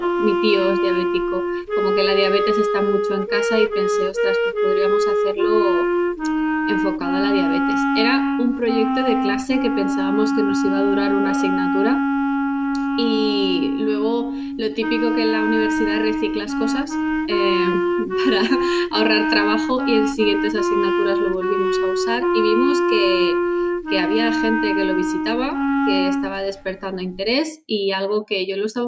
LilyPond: \new Staff \with { instrumentName = "clarinet" } { \time 4/4 \tempo 4 = 73 f'2 gis'2 | ais'8 gis'8 ais'8 gis'4 f'4 dis'8~ | dis'8 cis'2 c'4 cis'8~ | cis'1~ |
cis'2 dis'2 | cis'8 dis'8 f'4 fis'8 f'8 dis'4 | cis'8 dis'8 f'4 fis'4 f'4~ | f'4 dis'2 cis'4 | }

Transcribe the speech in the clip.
mi tío es diabético, como que la diabetes está mucho en casa y pensé, ostras, pues podríamos hacerlo enfocado a la diabetes. Era un proyecto de clase que pensábamos que nos iba a durar una asignatura y luego lo típico que en la universidad reciclas cosas eh, para ahorrar trabajo y en siguientes asignaturas lo volvimos a usar y vimos que, había gente que lo visitaba, que estaba despertando interés y algo que yo lo estaba